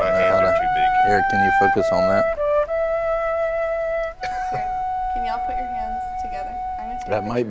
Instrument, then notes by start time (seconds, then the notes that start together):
flute
0.00 E5
0.59 F#5
1.17 G5
1.76 E5
2.36 D5
2.66 E5
4.12 F#5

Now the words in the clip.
My know hands how are to. too big. Eric, can you focus on that? Here, can y'all put your hands together? I'm gonna take a That might